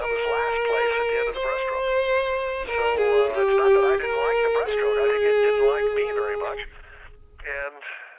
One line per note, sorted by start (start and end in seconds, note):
0.00 1.32 A#4
1.34 2.66 C5
2.67 2.97 A#4
2.97 3.30 G#4
3.34 4.00 G4
4.01 4.65 A#4
4.65 6.62 G#4